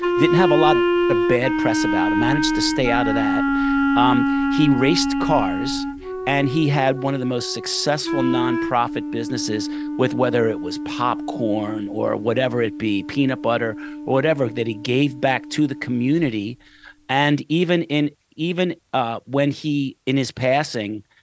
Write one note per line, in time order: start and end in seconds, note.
0.00 1.40 F4
1.41 2.80 D#4
2.82 5.96 C#4
5.96 8.03 F#4
8.03 8.72 E4
8.72 16.22 D4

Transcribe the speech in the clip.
Didn't have a lot of bad press about him managed to stay out of that. Um, he raced cars and he had one of the most successful nonprofit businesses with whether it was popcorn or whatever it be, peanut butter or whatever that he gave back to the community. And even in even uh, when he in his passing,